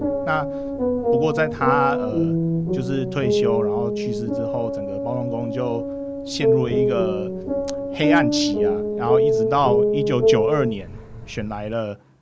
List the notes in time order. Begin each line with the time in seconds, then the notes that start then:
0.00 C#4
0.78 B3
1.03 A#3
1.61 B3
2.12 E3
2.67 F#3
3.20 G#3
4.27 C#4
6.40 A3
6.70 G#3
6.95 F#3
7.46 C#4
8.01 D4
8.54 G#3
9.06 A3
9.64 G#3
10.20 A3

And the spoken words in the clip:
那不过在他呃，就是退休然后去世之后，整个包装工就陷入了一个。黑暗期啊，然后一直到一九九二年选来了